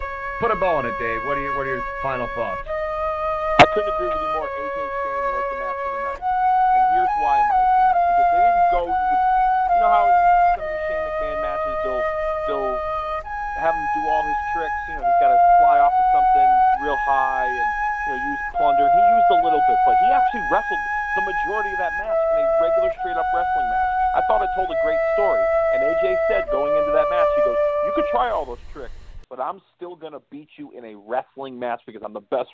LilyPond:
\new Staff \with { instrumentName = "flute" } { \time 4/4 \tempo 4 = 68 cis''2. dis''4~ | dis''4 cis''2 fis''4 | gis''8 fis''8 f''4 fis''4 f''4 | dis''2. gis''4~ |
gis''4 f''4 fis''4 gis''4~ | gis''4 f''4 fis''4 gis''4~ | gis''4 e''4 fis''2 | e''2 d''2 | }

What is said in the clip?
put a bow on it, Dave. What are your what are your final thoughts? I couldn't agree with you more. AJ Shane was the match of the night, and here's why, in my opinion, because they didn't go with, you know how in some of these Shane McMahon matches they'll they'll have him do all his tricks. You know, he's got to fly off of something real high and you know use plunder, and he used a little bit, but he actually wrestled the majority of that match in a regular straight up wrestling match. I thought it told a great story, and AJ said going into that match, he goes, "You could try all those tricks." but I'm still going to beat you in a wrestling match because I'm the best